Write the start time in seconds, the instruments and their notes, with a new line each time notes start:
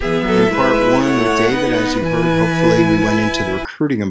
0.00 cello E3, viola B3, violin G#4 E5
0.22 cello F#3, violin A4
0.49 cello G#3, viola E4, violin B4
1.01 cello A3, violin C#5 F#5
1.49 cello B3, viola D#4, violin B4
2.00 cello E3, viola E4, violin G#5
3.03 cello E4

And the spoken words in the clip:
In part one with David, as you heard, hopefully we went into the recruiting of